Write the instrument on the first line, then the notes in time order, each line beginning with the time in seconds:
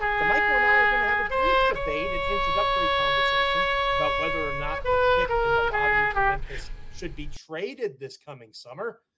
oboe
0.00 G#4
1.30 C5
1.74 C#5
4.84 B4
5.29 A#4
5.71 G#4
6.14 G4